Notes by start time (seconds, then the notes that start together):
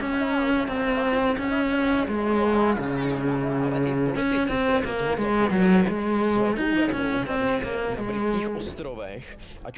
0.00 C#4
0.67 C4
1.38 C#4
2.08 G#3
2.78 C#3
4.15 C#4
4.48 C4
4.84 A#3
5.18 G#3
5.50 F#3
5.88 G#3
6.56 D#4
6.92 C#4
7.26 C4
7.63 A#3
7.97 G#3